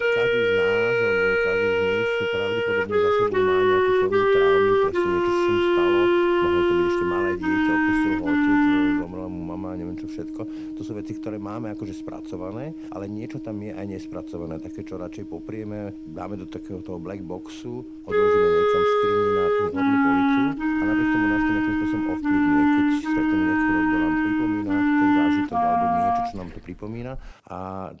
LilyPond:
\new Staff \with { instrumentName = "clarinet" } { \time 4/4 \tempo 4 = 73 ais'2.~ ais'8 gis'8 | fis'4 g'4 f'2~ | f'4 dis'4 d'4 dis'4~ | dis'1~ |
dis'1~ | dis'2 gis'2 | cis'4 dis'2 d'4 | dis'2 d'4 ais4 | }